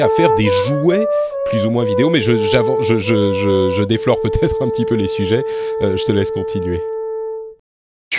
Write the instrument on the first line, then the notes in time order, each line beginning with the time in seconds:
horn
0.00 A4
0.43 B4
0.63 C#5
0.88 D5
1.30 C#5
1.75 B4
2.16 A4
3.02 B4
3.91 A4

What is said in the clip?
à faire des jouets plus ou moins vidéo, mais je, déflore peut-être un petit peu les sujets. Euh, je te laisse continuer. Tu